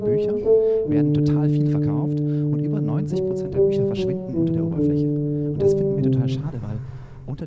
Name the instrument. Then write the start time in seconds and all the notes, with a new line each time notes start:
tuba
0.00 G#3
0.44 A3
0.85 D3
3.10 F#3
3.54 G3
3.95 F#3
4.33 E3
4.75 D3
5.58 G3
5.99 C3